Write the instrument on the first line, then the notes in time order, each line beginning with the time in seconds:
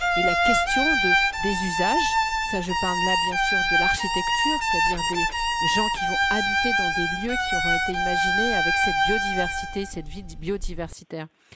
violin
0.00 F5
0.66 G5
1.32 A5
2.69 A#5
3.31 G5
3.98 A#5
4.60 A5
4.97 A#5
5.14 A5
5.31 A#5
5.96 G5
7.28 F#5
7.93 G5